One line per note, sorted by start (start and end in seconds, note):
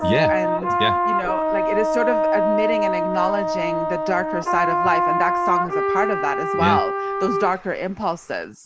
0.00 0.61 D#4
0.62 1.23 F4
1.26 4.45 D#4
4.45 5.68 F4
5.69 7.52 G4